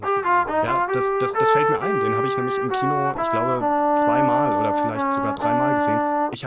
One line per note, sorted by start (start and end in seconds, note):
0.03 0.24 G4
0.24 0.46 F4
0.48 0.67 D#4
0.67 0.88 F4
0.88 1.33 G4
1.34 1.79 A4
1.81 2.70 G4
2.70 3.15 F#4
3.17 3.59 E4
3.59 4.93 D4
4.93 5.38 C#4
5.41 6.31 D4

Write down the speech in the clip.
nicht gesehen. Nee. Ja, das, das, das fällt mir ein. Den habe ich nämlich im Kino, ich glaube, zweimal oder vielleicht sogar dreimal gesehen. Ich